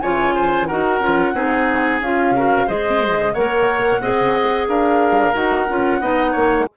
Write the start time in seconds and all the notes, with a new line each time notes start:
0.00 C#3 F4 C#5 G#5
0.34 C5
0.66 D#4 F#4 A#4 F#5
0.99 C#4 F4
1.34 C4 D#4 G#4
2.00 C#4 F4 F5
2.35 F#4 A#4
2.66 G#3 G#4 C5 D#5
3.33 A#3 A#4 C#5 F#5
3.99 C4 G#4 D#5
4.67 D4 A#4 F5
5.33 D#4 F#4 F#5
5.68 C#4 F4
6.00 B3 D#4 D#5
6.31 A#3 C#5